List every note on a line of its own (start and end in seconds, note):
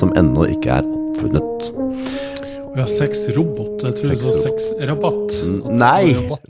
0.00 1.37 D#4
1.37 1.73 A#3
1.76 2.11 C4
2.11 2.82 C#4
2.83 4.22 G#3
4.22 4.92 A3
4.92 5.62 G#3
5.63 5.99 C#4
5.99 6.32 B3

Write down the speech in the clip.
som ennå ikke er oppfunnet. Ja, sexrobot. Jeg tror du sa sexrabatt. Nei, rabatt.